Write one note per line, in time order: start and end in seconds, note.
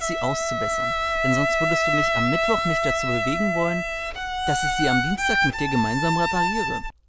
0.00 4.14 E5
4.14 5.17 F#5
5.17 5.51 G5
5.53 6.90 A5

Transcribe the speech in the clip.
sie auszubessern. Denn sonst würdest du mich am Mittwoch nicht dazu bewegen wollen, dass ich sie am Dienstag mit dir gemeinsam repariere.